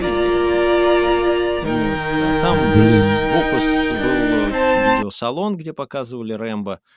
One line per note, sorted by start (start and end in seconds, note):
0.00 1.62 A#3
0.00 1.63 F4
0.00 1.64 D5
0.00 1.65 A#5
1.62 3.39 D#3
1.62 5.03 D#4
1.62 4.50 A#4
1.62 4.52 G5
3.41 3.95 D#4
3.97 4.49 D4
4.49 5.03 C4
4.49 5.03 C5
4.49 5.03 A5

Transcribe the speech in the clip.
везде, я думаю, да, да, да. Ну Вот. А там Блин. сбоку был э, видеосалон, где показывали Рэмбо,